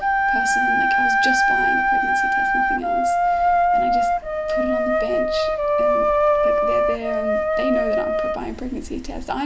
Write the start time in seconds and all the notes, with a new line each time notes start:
0.00 G5
2.81 F5
4.21 D#5
5.57 D5
7.00 D#5